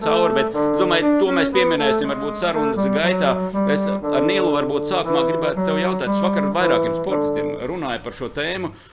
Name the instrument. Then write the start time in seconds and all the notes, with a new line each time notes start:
bassoon
0.00 A3
0.52 D3
1.00 D4
1.25 C#4
1.52 B3
1.77 A3
2.02 G#3
2.53 A3
2.75 G3
3.02 F#3
3.52 G3
4.00 D3
5.03 E3
5.55 F#3
6.04 G3
6.58 E3
7.07 D3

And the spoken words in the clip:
cauri. Bet es domāju, to mēs pieminēsim varbūt sarunas gaitā. Es ar Nielu varbūt sākumā gribētu te jautāt, es vakar vairākiem sportistiem runāju par šo tēmu.